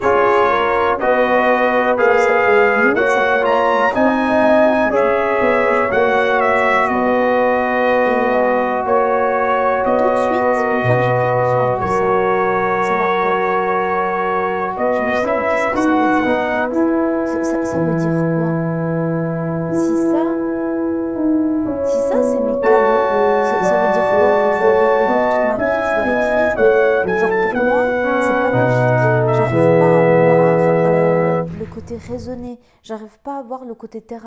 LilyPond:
<<
  \new Staff \with { instrumentName = "trumpet" } { \time 4/4 \tempo 4 = 61 cis''4 dis''4 f''4 fis''8 ais''8 | gis''4 e''4 fis''8 e''8 dis''4~ | dis''4 cis''4 dis''2 | cis''2. dis''8 e''8 |
fis''4 gis''2.~ | gis''2. a''4~ | a''2 gis''4 fis''8 gis''16 a''16 | fis''4.~ fis''16 e''2~ e''16 | }
  \new Staff \with { instrumentName = "horn" } { \time 4/4 gis'8 ais'8 b'2 cis''4 | dis''4 cis''2 b'4~ | b'4 cis''4. b'16 ais'16 b'4 | ais'2. b'4~ |
b'1~ | b'2 cis''2 | d''4 cis''8 dis''8 e''8 dis''8 cis''8 a'8 | b'4. a'8 gis'2 | }
  \new Staff \with { instrumentName = "trombone" } { \time 4/4 f'4 fis'4 gis'4 fis'8 f'8 | dis'4 gis'4 fis'2~ | fis'1~ | fis'2.~ fis'8 e'8 |
fis'8 dis'8 e'2.~ | e'2. fis'4~ | fis'2 e'2~ | e'8 cis'8 dis'4 b2 | }
  \new Staff \with { instrumentName = "tuba" } { \time 4/4 cis'4 b4 ais8 gis8 ais4 | c'4 cis'8 b8 ais4 b4~ | b4 ais4 b4 b,4 | fis2. b8 cis'8 |
dis'8 b8 e'4 e2 | e'4. dis'8 cis'8 b8 a8 gis8 | fis8 gis8 a8 b8 cis'8 b8 a8 fis8 | b4 b,4 e2 | }
>>